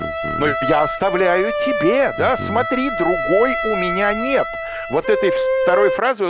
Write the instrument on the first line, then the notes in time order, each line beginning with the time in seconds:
violin
0.00 E5
1.01 D5
2.00 E5
5.03 C5